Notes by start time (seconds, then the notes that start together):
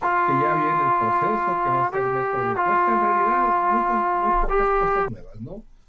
0.02 F4
1.92 G4
2.56 F4
4.49 G4